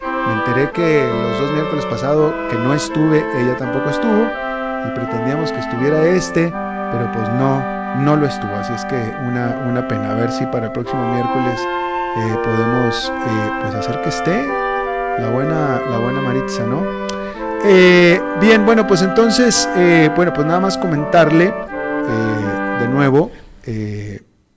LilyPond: <<
  \new Staff \with { instrumentName = "flute" } { \time 4/4 \tempo 4 = 83 c''8 d''8 e''4 d''4 e''4 | c''4 d''4 e''2 | d''1~ | d''4 e''2 g''4 |
a''4 g''2 f''4 | g''8 f''8 e''4 d''2 | c''4 d''4 e''4 f''4 | e''4 d''4 c''4 b'4 | }
  \new Staff \with { instrumentName = "oboe" } { \time 4/4 g'4 c''2 b'4 | a'4 g'2 a'4~ | a'4 g'2.~ | g'2. c''4~ |
c''4 d''4 c''4 d''4~ | d''4. c''4. b'4 | a'4 g'2.~ | g'4 a'4 g'8 fis'8 g'4 | }
  \new Staff \with { instrumentName = "clarinet" } { \time 4/4 e'4 a'2 e'4~ | e'4 d'4 c'2~ | c'4 b2.~ | b4 c'2 g'8 e'8 |
f'2 e'4 a'4 | g'1 | e'4 d'4 c'4 d'4 | c'4 a4 d'2 | }
  \new Staff \with { instrumentName = "bassoon" } { \time 4/4 c'8 b8 a8 g8 fis4 gis4 | a4 b4 c'4 a4 | f4 g2.~ | g4 c'2 e'8 c'8 |
f'4 ais4 c'2 | b4 c'4 g2 | a4 b4 c'4 b4 | c'4 fis4 d4 g4 | }
>>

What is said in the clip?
me enteré que los dos miércoles pasado que no estuve, ella tampoco estuvo y pretendíamos que estuviera este, pero pues no, no lo estuvo. Así es que una, una pena. A ver si para el próximo miércoles eh, podemos eh, pues hacer que esté la buena, la buena Maritza, ¿no? Eh, bien, bueno, pues entonces, bueno, pues nada más comentarle de nuevo